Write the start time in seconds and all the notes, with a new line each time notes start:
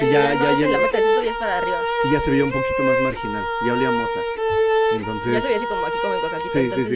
0.00 A4
0.31 A#4
0.64 C5
0.91 A4
1.25 A#4
2.49 C5
3.15 A#4
4.36 A4
5.02 A#4